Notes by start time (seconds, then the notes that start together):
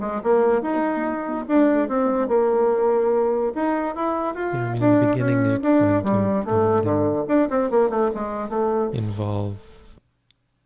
0.00 G#3
0.23 A#3
0.62 D#4
1.48 D4
1.88 C4
2.28 A#3
3.55 D#4
3.95 E4
4.34 F4
4.80 D4
5.18 C#4
5.62 D4
6.03 G3
6.45 A3
6.83 D3
7.28 D4
7.49 C4
7.70 A#3
7.89 A3
8.14 G#3
8.49 A3